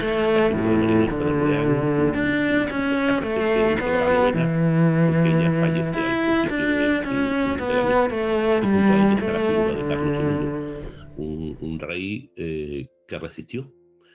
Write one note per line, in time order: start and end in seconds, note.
0.00 0.53 A3
0.53 1.07 A2
1.10 2.14 D3
2.14 2.68 D4
2.70 3.22 C#4
3.22 3.76 A3
3.79 4.33 B3
4.33 5.93 E3
5.93 6.47 E4
6.49 7.03 D4
7.04 7.58 C#4
7.58 8.10 B3
8.10 8.62 A3
8.62 9.16 G3
9.20 9.73 A3
9.73 10.82 D3